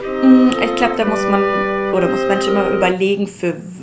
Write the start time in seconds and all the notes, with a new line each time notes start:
0.00 C4 D#4 G4 D#5
0.49 F4 A4
1.00 G3 G4 B4 D5
1.94 C4 C5 D#5
2.46 A#4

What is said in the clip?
Mm, ich glaube, da muss man oder muss Menschen immer überlegen, für